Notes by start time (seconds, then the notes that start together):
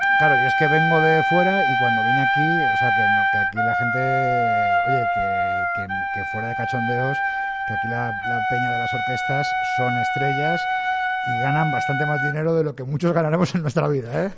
0.00 G5
3.56 F5
5.88 G5
8.22 F#5